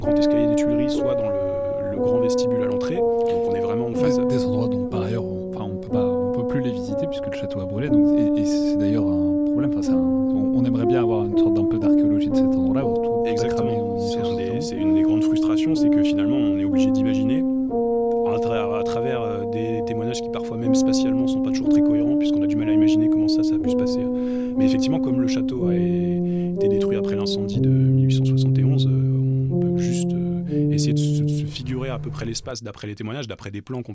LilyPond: \new Staff \with { instrumentName = "tuba" } { \time 4/4 \tempo 4 = 61 d'4 cis'4 b4 ais4 | b4 fis4 b4 cis'4 | d'2 c'4 f'8 e'8 | d'8 c'8 ais2 dis'4 |
d'4 c'4 ais2~ | ais4 c'4 d'4 dis'4 | b4 c'4 f4 g4 | c2 f4 d4 | }